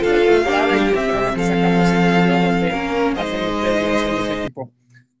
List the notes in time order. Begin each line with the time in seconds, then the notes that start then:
0.00 D4 F4 A4 F5
0.26 A3
0.43 A#3 D4 G4
0.70 G3
0.93 C4 E5
1.11 C3
1.35 F3 A4 F5
2.69 A#3 C#4 A#4
3.15 G#3 D#4 C5 D#5